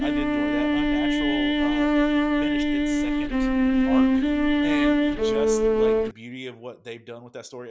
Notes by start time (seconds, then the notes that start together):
0.00 D4
3.30 C4
4.21 D4
5.17 A3